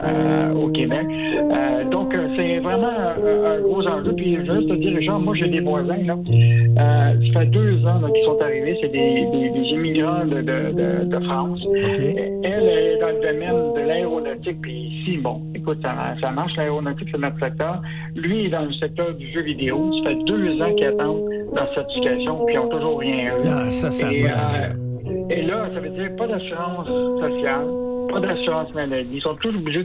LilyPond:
\new Staff \with { instrumentName = "tuba" } { \time 4/4 \tempo 4 = 67 dis4 dis'8 d'8 c'4 ais8 gis8 | g8 f8 dis4 f4 ais,4~ | ais,4 a4 ais4 dis4 | f4 g4 a4 ais4 |
dis1~ | dis2 dis'4 gis4 | cis'8 b8 ais4 b4 b,4 | fis2 b2 | }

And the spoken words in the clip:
euh, au Québec. Euh, donc, euh, c'est vraiment un, un gros enjeu. Puis, je veux juste te dire, Richard, moi, j'ai des voisins, là. Euh, ça fait deux ans qu'ils sont arrivés. C'est des, des, des immigrants de, de, de, de France. OK? Elle elle est dans le domaine de l'aéronautique, puis ici, bon, écoute, ça, ça marche, l'aéronautique, c'est notre secteur. Lui est dans le secteur du jeu vidéo. Ça fait deux ans qu'ils attendent leur certification, puis ils n'ont toujours rien eu. Non, ça, ça a et, pas euh, et là, ça veut dire pas d'assurance sociale, pas d'assurance maladie. Ils sont tous obligés